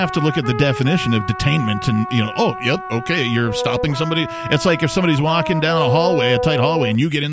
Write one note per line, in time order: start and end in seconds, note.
0.01 0.43 F#4
0.43 0.84 G#4
0.84 3.44 F#4
3.44 3.88 B3
3.92 5.22 E4
5.24 5.65 D#4
5.65 6.95 B3